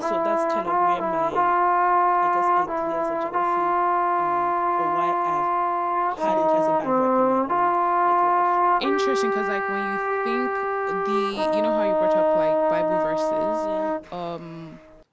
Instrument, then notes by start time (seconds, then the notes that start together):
trombone
0.00 E4
0.66 F4
0.98 E4
1.34 F4
2.67 E4
3.33 F4
6.17 D#4
6.83 C4
7.48 F4
8.83 G4
11.36 D#4